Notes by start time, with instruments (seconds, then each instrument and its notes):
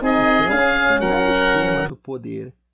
0.00 tuba C4, horn D#4, oboe G#4 D#5
0.47 horn C#4, tuba C#4, oboe F5
1.00 tuba F#3, oboe A#4 F#5